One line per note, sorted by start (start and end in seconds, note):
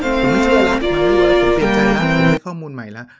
0.00 0.80 A3
0.00 0.81 C4
0.00 0.79 C5
0.00 0.80 F5
0.80 1.59 A#3
0.80 1.60 F4
0.80 2.37 A#4
0.80 1.60 D5
1.60 1.99 G3
1.60 2.00 A#3
1.60 2.37 G5
1.99 2.37 E3
1.99 2.37 C4